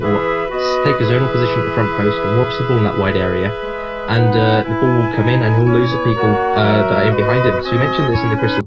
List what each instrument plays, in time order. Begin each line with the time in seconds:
0.00 bassoon E3, clarinet G#4, oboe B4, flute E5
0.48 bassoon B3, clarinet F#4, flute D#5
0.97 bassoon E3, clarinet G#4, flute E5
3.61 bassoon G#3
4.13 bassoon B3, clarinet D#4, flute F#5
4.61 clarinet E4, bassoon E4, flute G#5
5.11 bassoon D#4
5.65 bassoon C#4, oboe C#5
5.88 bassoon B3
6.14 bassoon A#3, clarinet F#4, flute F#5
6.61 bassoon F#3, oboe A#4, flute E5
7.10 bassoon B3, oboe B4, flute D#5
7.62 bassoon C4, oboe D#5, flute G#5
8.11 bassoon C#4, clarinet E4, oboe C#5
8.37 clarinet D#4, oboe B4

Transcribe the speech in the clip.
or take a zonal position at the front post and watch the ball in that wide area and uh, the ball will come in and he'll lose the people uh, that are in behind him. So he mentioned this in the Crystal